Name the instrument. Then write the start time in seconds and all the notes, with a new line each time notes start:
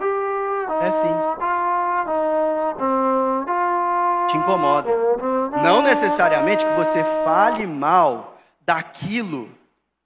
trombone
0.00 G4
0.68 D#4
1.40 F4
2.06 D#4
2.78 C4
3.46 F4
4.83 A#3
5.18 C4
5.50 D4
6.22 D#4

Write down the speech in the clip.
É sim. Te incomoda. Não necessariamente que você fale mal daquilo